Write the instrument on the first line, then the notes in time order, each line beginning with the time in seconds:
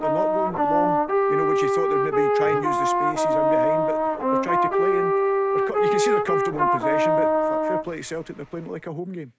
trombone
0.00 D#4
0.56 D4
1.08 G4
2.11 G#4
2.63 F4
3.14 D#4
4.21 C4
4.47 F4
4.71 G4
5.73 G#4
6.27 G4
6.58 F4
6.81 D#4